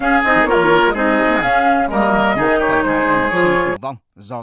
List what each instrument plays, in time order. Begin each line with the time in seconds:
0.00 bassoon C#4, clarinet C#4, oboe G#4, flute F5
0.24 bassoon C4, clarinet D#4, flute D#5
0.45 bassoon A#3, clarinet F4, oboe A#4, flute C#5
0.93 bassoon C4, clarinet D#4, oboe G#4, flute D#5
1.40 clarinet C#4, bassoon C#4, flute F5
1.90 bassoon G3, clarinet A#3, oboe A#4, flute D#5
2.36 bassoon D#3, clarinet D#4, oboe G#4
2.59 oboe G4, flute C#5
2.82 bassoon G#3, oboe G#4, flute C5
3.29 bassoon F3, clarinet F4, flute C#5